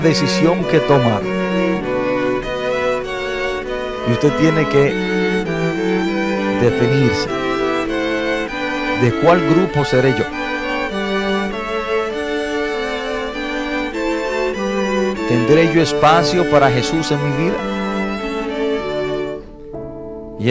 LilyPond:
<<
  \new Staff \with { instrumentName = "violin" } { \time 4/4 \tempo 4 = 99 cis''4 d''4 cis''4 b'4 | dis''8 e''8 fis''4 dis''4 e''4 | fis''4 g''2 fis''4 | e''4 fis''4 g''4 e''4 |
fis''4 g''4 fis''4 e''4 | fis''2 g''4 a''4 | b''4 a''8 g''8 fis''2~ | fis''4 e''4. d''4. | }
  \new Staff \with { instrumentName = "violin" } { \time 4/4 ais'4 b'4 ais'4 fis'4 | b'4 cis''4 b'2 | a'4 g'8 a'8 b'4 a'4 | g'4 c''4 b'4 a'4~ |
a'4 b'8 cis''8 d''4 cis''4 | d''2. c''4 | b'4 cis''4 d''4 a'4 | b'2 a'2 | }
  \new Staff \with { instrumentName = "viola" } { \time 4/4 fis'2~ fis'8 e'8 d'4 | fis'2. b8 cis'8 | dis'4 e'4. d'8 c'8 d'8 | e'2 d'4 e'4 |
d'2 g'4 a'4~ | a'2 d'4 e'8 fis'8 | g'8 fis'8 e'4 a'4 d'4~ | d'2 cis'4 fis'4 | }
  \new Staff \with { instrumentName = "cello" } { \time 4/4 fis4 b4 fis4 b,4 | b4 ais4 b8 a8 gis4 | fis4 e8 fis8 g4 a8 b8 | c'8 b8 a4 b4 cis'4 |
d'4 b4 g4 a4 | d'4 c'4 b4 a4 | g4 a4 d4 d'8 cis'8 | b8 a8 g4 a4 d4 | }
>>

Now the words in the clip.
decisión que tomar. Y usted tiene que definirse. ¿De cuál grupo seré yo? ¿Tendré yo espacio para Jesús en mi vida? Y